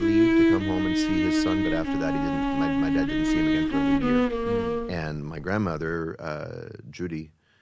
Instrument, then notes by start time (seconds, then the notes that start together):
viola
0.00 E4
0.59 D#4
1.84 C#4
3.07 D#4
3.71 C#4
4.01 B3
4.30 A#3